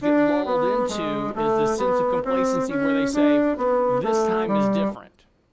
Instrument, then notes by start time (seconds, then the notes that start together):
bassoon
0.01 D4
0.45 B3
0.88 G#3
1.35 A3
1.77 B3
2.24 C4
2.68 C#4
3.13 D4
3.57 B3
4.03 A3
4.47 G3